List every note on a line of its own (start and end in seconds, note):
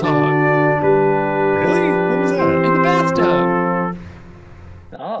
0.00 0.78 D3
0.00 2.36 D4
0.00 0.79 F#4
0.00 0.81 D5
0.80 1.60 G3
0.80 3.12 G4
0.80 2.37 B4
1.61 2.37 F3
2.36 3.14 E3
2.36 3.92 C4
2.36 3.15 C5
3.12 3.94 F3
3.12 3.90 F4
3.12 3.96 A4